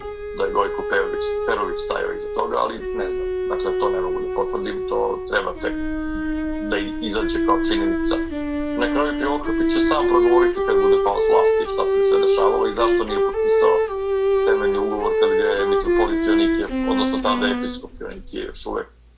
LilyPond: \new Staff \with { instrumentName = "viola" } { \time 4/4 \tempo 4 = 108 gis'1~ | gis'4 fis'2.~ | fis'2 dis'2~ | dis'4 e'2 d'4~ |
d'4 e'4 f'4 g'4 | a'4 g'2 f'8 g'8 | a'4 g'2 a'4 | g'8 f'8 e'4 c'4 b4 | }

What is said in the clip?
da je Gojko Perović, Perović stavio iza toga, ali ne znam. Dakle, to ne mogu da potvrdim, to treba tek da izađe kao činjenica. Na kraju Krivokapić će sam progovoriti kad bude pao s vlasti šta se sve dešavalo i zašto nije potpisao temeljni ugovor kad ga je mitropolit Jonikije, odnosno tada episkop Jonikije još uvek